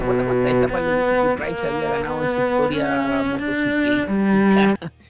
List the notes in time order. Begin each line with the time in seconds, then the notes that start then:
0.00 B2
0.69 B3
1.39 A#3
2.05 B3
2.73 C#4
3.39 D4
4.07 G3